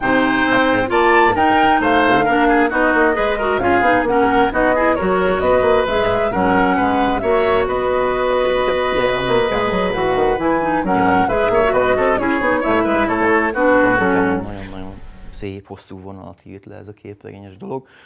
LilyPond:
<<
  \new Staff \with { instrumentName = "flute" } { \time 4/4 \tempo 4 = 133 g''2 a''4 g''4 | f''2 dis''2 | f''4 fis''4 dis''4 cis''4 | dis''4 e''4 fis''2 |
e''4 dis''2.~ | dis''2 fis''4 gis''4 | fis''4 e''4 dis''4 cis''4 | e''4 cis''4 b'4 a'4 | }
  \new Staff \with { instrumentName = "oboe" } { \time 4/4 c''2 d''4 ais'4 | c''4 ais'8 gis'8 fis'4 b'8 ais'8 | gis'4 ais'4 fis'8 gis'8 ais'4 | b'2 ais'4 b'4 |
cis''4 b'2.~ | b'1 | ais'4 b'8 cis''8 b'8 a'8 gis'4 | cis''8 b'8 a'4 fis'2 | }
  \new Staff \with { instrumentName = "clarinet" } { \time 4/4 dis'2 f'4 dis'4~ | dis'4 d'4 dis'4 gis'8 fis'8 | f'8 dis'8 cis'4 dis'8 e'8 fis'4~ | fis'4 gis'4 cis'2 |
fis'1~ | fis'4 gis'4 fis'4 e'8 dis'8 | cis'4 gis'8. fis'4~ fis'16 e'8 dis'8 | e'2 d'4 cis'4 | }
  \new Staff \with { instrumentName = "bassoon" } { \time 4/4 c4 c'4 ais4 dis'4 | a4 ais4 b8 ais8 gis4 | cis'8 b8 ais4 b4 fis4 | b8 ais8 gis4 fis4 gis4 |
ais4 b2.~ | b8 ais8 gis8 fis8 e8 dis8 e4 | fis4 gis8 ais8 b8 c'8 cis'8 b8 | a8 gis8 a4 b4 fis4 | }
>>